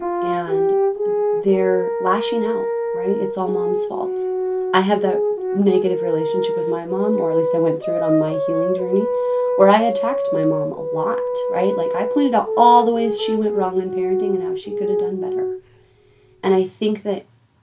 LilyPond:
\new Staff \with { instrumentName = "horn" } { \time 4/4 \tempo 4 = 123 f'4 g'4 gis'4 ais'4~ | ais'2. gis'4 | fis'2 gis'4 fis'8 gis'8 | ais'2 b'2 |
dis''4 cis''4 b'2 | cis''2 b'2~ | b'4. a'4 gis'8 a'8 gis'8 | fis'2 gis'4 fis'4 | }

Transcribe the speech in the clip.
and they're lashing out, right? It's all mom's fault. I have that negative relationship with my mom, or at least I went through it on my healing journey where I attacked my mom a lot, right? Like I pointed out all the ways she went wrong in parenting and how she could have done better. And I think that